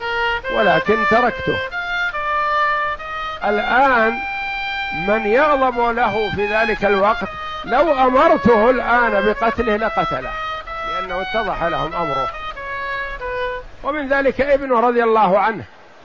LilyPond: \new Staff \with { instrumentName = "oboe" } { \time 4/4 \tempo 4 = 141 ais'4 c''4 d''4 c''4 | f''4 d''2 dis''4 | f''4 g''2.~ | g''4. f''8 g''4 gis''4 |
g''8 f''8 dis''4 f''8 dis''8 cis''4~ | cis''4 c''4 cis''8 dis''8 e''4 | dis''4 e''4 fis''4 dis''4 | e''4 dis''8 cis''4. b'4 | }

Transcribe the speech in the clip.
ولكن تركته. الآن من يغضب له في ذلك الوقت لو أمرته الآن بقتله لقتله لأنه اتضح لهم أمره. ومن ذلك ابنه رضي الله عنه.